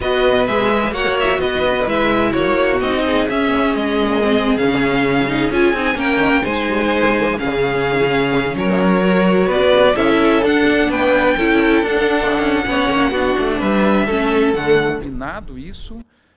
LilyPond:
<<
  \new Staff \with { instrumentName = "violin" } { \time 4/4 \tempo 4 = 128 dis''4 e''4 fis''8 e''8 dis''4 | e''4 cis''4 dis''4 e''4 | dis''4.~ dis''16 f''2 gis''16~ | gis''8. g''4 gis''2 f''16~ |
f''2~ f''16 cis''4.~ cis''16~ | cis''16 d''4 e''4 fis''4 g''8.~ | g''4~ g''16 fis''2~ fis''8.~ | fis''4 e''2 fis''4 | }
  \new Staff \with { instrumentName = "violin" } { \time 4/4 b'2 cis''4 b'4~ | b'4 fis'4. gis'4.~ | gis'1~ | gis'8. ais'4 c''2 gis'16~ |
gis'2~ gis'16 ais'4.~ ais'16~ | ais'16 b'4 a'2 b'8.~ | b'16 a'2~ a'8. cis''4 | fis'4 b'4 a'2 | }
  \new Staff \with { instrumentName = "viola" } { \time 4/4 fis'4 gis'4 fis'2 | e'2 dis'4 cis'4~ | cis'4 c'8. cis'4. dis'8 f'16~ | f'16 dis'8 cis'4 dis'2 cis'16~ |
cis'2.~ cis'16 fis'8.~ | fis'4~ fis'16 e'4 d'4.~ d'16~ | d'16 e'4 d'4.~ d'16 cis'4 | d'2 cis'4 a4 | }
  \new Staff \with { instrumentName = "cello" } { \time 4/4 b4 gis4 ais4 b4 | gis4 ais4 c'4 cis'4 | gis4.~ gis16 cis2 cis'16~ | cis'16 c'8 ais4 gis2 cis16~ |
cis2~ cis16 fis4.~ fis16~ | fis16 b4 cis'4 d'4 b8.~ | b16 cis'4 d'4~ d'16 cis'8 b8 ais8 | b8 a8 g4 a4 d4 | }
>>